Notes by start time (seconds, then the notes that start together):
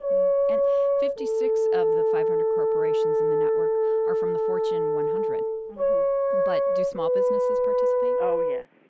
0.00 C#5
1.16 A4
5.76 C#5
6.94 B4